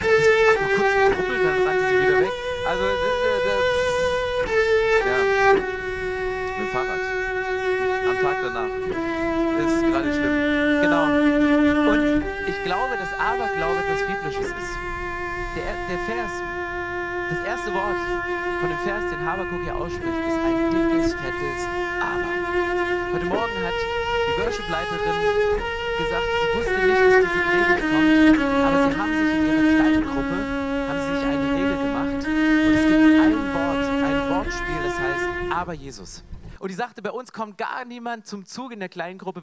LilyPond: \new Staff \with { instrumentName = "cello" } { \time 4/4 \tempo 4 = 54 a'8 g'8 fis'4 b'2 | a'8 g'8 fis'2. | e'4 d'2 g'4~ | g'4 f'2.~ |
f'2 e'4 f'4~ | f'4 ais'4 gis'4 ais'4 | fis'8 f'8 dis'8 cis'8 dis'4 cis'4~ | cis'4 dis'4 cis'4 f'4 | }